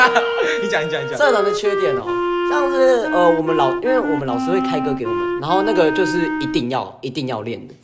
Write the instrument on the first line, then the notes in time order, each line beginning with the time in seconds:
clarinet
0.00 A#4
1.21 G#4
1.61 G4
2.03 F4
3.00 D#4
3.43 F4
3.82 D#4
4.00 D4
4.26 C4
5.01 F4
5.46 D#4